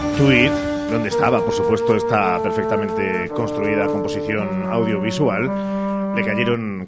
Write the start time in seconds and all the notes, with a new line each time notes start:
0.00 D4
1.10 A#3
2.17 A3
3.28 D3
4.36 F#3
5.45 G3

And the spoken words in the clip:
tuit, donde estaba, por supuesto, esta perfectamente construida composición audiovisual, le cayeron